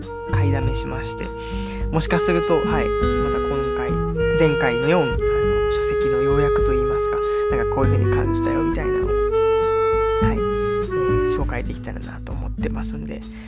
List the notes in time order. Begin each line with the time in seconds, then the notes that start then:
0.00 A#4
2.07 G#4
4.14 A#4
5.17 G#4
8.00 F#4
8.23 E4
8.79 F#4
9.05 G#4
9.30 A4
10.33 G#4
10.87 F#4